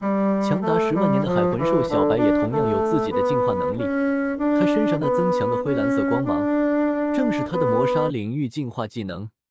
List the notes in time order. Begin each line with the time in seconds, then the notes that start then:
0.01 G3
0.61 A3
0.94 G3
1.25 F3
1.57 E3
1.88 D3
2.16 D4
2.51 A3
3.09 B3
3.77 C#4
4.38 D4
5.01 B3
5.64 C#4
6.24 D4
7.52 B3